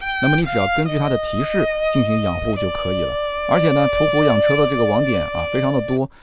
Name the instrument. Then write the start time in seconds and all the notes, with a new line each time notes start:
violin
0.00 G5
0.45 F5
0.85 D#5
2.56 D5